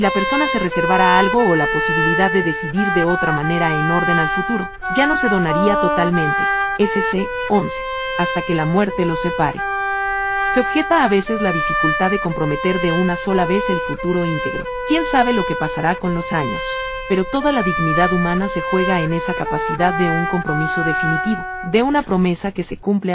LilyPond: \new Staff \with { instrumentName = "oboe" } { \time 4/4 \tempo 4 = 88 c''4 b'4 a'2 | g'8 fis'8 g'2 fis'4 | d'4 g'4 a'8 b'8 c''4~ | c''4 b'4 g'2~ |
g'8 d''4. c''4. b'8~ | b'8 c''4 b'2 c''8~ | c''4. d''4. c''4 | b'8 a'8 g'4 fis'2 | }